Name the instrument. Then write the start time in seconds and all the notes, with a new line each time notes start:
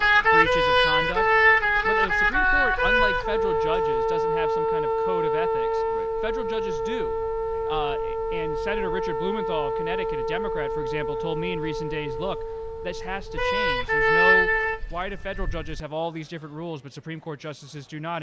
oboe
0.00 G#4
0.24 A4
0.45 B4
1.15 A4
1.61 G#4
1.83 A4
2.08 G#4
2.32 F#4
2.77 B4
3.23 A4
13.36 B4
13.88 A4